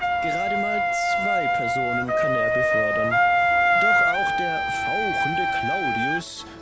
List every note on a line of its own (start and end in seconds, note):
0.00 2.07 F5
2.07 3.10 D#5
3.10 4.13 F5
4.13 6.20 G5